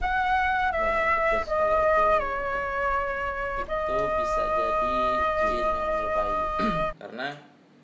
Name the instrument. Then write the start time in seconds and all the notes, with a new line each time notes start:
flute
0.01 F#5
0.72 E5
1.46 D#5
2.19 C#5
3.67 D#5